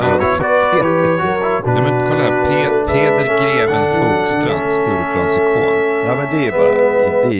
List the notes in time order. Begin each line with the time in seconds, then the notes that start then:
0.00 B3 D4 F#4 B4
0.19 E4 C#5
0.39 F#4 B4 D5
0.79 E3 G4 C#5
1.18 F#3 F#4
1.24 A#4
1.42 E4
1.61 B2 D4 F#4 B4
2.42 B3
2.66 A3
2.86 G#3 B4 E5
3.25 A3 C#4 A4
3.67 D3 D4 F#5
3.91 E3
4.07 F#3
4.30 D3
4.47 A3 C#4 E5
6.50 G#3 B3 B4